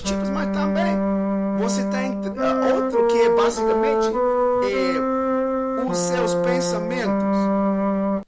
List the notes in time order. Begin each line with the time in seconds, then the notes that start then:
0.03 G3
2.35 C4
2.91 A#3
3.55 A3
4.12 B3
4.71 C4
5.87 F3
7.03 G3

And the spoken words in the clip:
tipos, mas também você tem uh, outro que é basicamente é, os seus pensamentos.